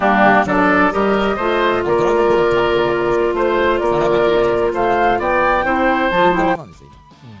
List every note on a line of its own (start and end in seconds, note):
0.00 0.45 G3
0.00 0.46 A#3
0.00 0.45 D4
0.00 0.46 G4
0.45 0.91 F#3
0.45 0.91 D4
0.45 0.93 A4
0.45 0.92 D5
0.91 1.37 G3
0.91 1.37 G4
0.91 1.36 A#4
0.91 1.84 D#5
1.36 1.83 A3
1.36 5.64 F4
1.36 1.82 C5
1.85 3.33 A#3
1.85 3.35 A#4
1.85 3.35 D5
3.33 3.80 A3
3.33 3.79 C5
3.33 3.77 C5
3.77 4.73 A#3
3.77 4.72 A#4
3.77 4.70 D5
4.73 5.18 A3
4.73 5.19 C5
4.73 5.20 F5
5.18 5.64 B3
5.18 5.65 D5
5.18 6.10 G5
5.64 6.10 C4
5.64 6.10 E4
5.64 6.55 C5
6.10 6.55 F3
6.10 6.31 F4
6.10 6.34 A5
6.31 6.54 E4
6.31 6.55 G5